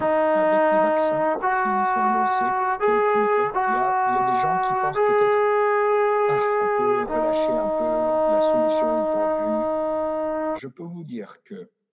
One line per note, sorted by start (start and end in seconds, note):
0.00 1.39 D#4
1.42 2.79 F#4
2.79 3.50 G#4
3.54 4.94 F#4
4.94 7.06 G#4
7.08 10.59 D#4